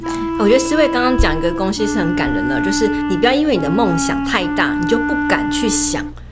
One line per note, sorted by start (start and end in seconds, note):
0.00 1.74 E4
1.74 3.48 D4
3.51 4.36 C#4
4.36 6.10 D4